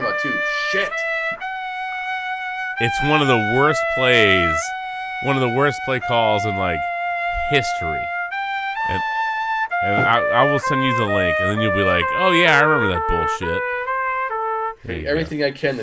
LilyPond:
\new Staff \with { instrumentName = "trumpet" } { \time 4/4 \tempo 4 = 130 d''2 e''4 fis''4~ | fis''2 g''4 fis''4 | e''2 fis''2~ | fis''4 f''2.~ |
f''2 g''4 a''4~ | a''4 f''4 d''4 c''4 | dis''4 d''4 c''4 ais'4 | a'4 b'4 c''4 a'4 | }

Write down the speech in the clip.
about too. Shit. It's one of the worst plays, one of the worst play calls in like history. And and I, I will send you the link, and then you'll be like, "Oh yeah, I remember that bullshit." There you go. Everything I can to